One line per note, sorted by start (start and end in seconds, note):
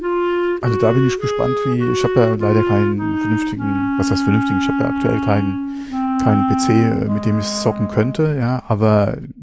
0.00 0.59 F4
0.60 1.18 F#4
1.18 1.76 G#4
1.77 2.36 F#4
2.37 2.95 F4
2.95 3.54 D#4
3.55 5.88 C#4
5.88 7.03 C4
7.03 8.21 G#3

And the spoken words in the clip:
also da bin ich gespannt, wie, ich habe ja leider keinen vernünftigen, was heißt vernünftigen, ich habe ja aktuell keinen keinen PC, äh, mit dem ich zocken könnte, ja, aber